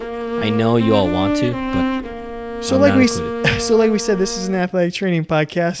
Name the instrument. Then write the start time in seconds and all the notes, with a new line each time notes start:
viola
0.00 A#3
0.78 C4
1.03 D4
1.52 C4
2.03 A#3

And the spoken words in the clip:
I know you all want to, but So I'm like we included. so like we said, this is an athletic training podcast.